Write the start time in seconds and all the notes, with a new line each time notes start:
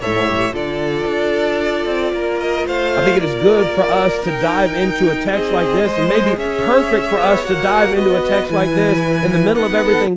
0.00 A2 A4 C#5 E5
0.26 G4
0.51 D3 F4 A4 D5
1.06 D4
1.86 C4
2.12 A#3 A#4
2.39 D#5
2.66 A3 C5 F5
3.17 A#3 A#4 D5
4.23 D#4 G5
5.31 C4 G#4 D#5
5.84 G#3 G#4 C5
6.36 C#4 C#5 E5
7.18 B3
7.44 A#3 F#4 F#5
7.95 B3 B4 D#5
8.49 E3 E4 G#5
9.53 B3 D#4 F#5
9.83 A4